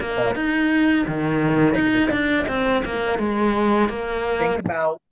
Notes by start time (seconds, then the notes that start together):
0.00 A#3
0.35 D#4
1.07 D#3
1.74 D#4
2.10 D4
2.47 C4
2.85 A#3
3.18 G#3
3.89 A#3